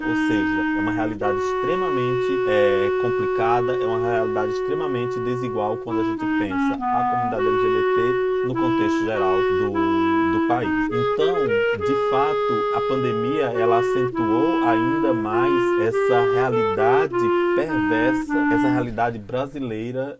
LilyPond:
\new Staff \with { instrumentName = "clarinet" } { \time 4/4 \tempo 4 = 102 dis'2 fis'2~ | fis'1~ | fis'2 e'8 dis'8 cis'8 b8~ | b8 fis'2 e'4 fis'8~ |
fis'8 e'4. dis'8 gis'8 g'16 gis'16 ais'8 | gis'2. fis'4 | e'2 f'4 g'4 | a'8 g'8 f'4 dis'4 d'4 | }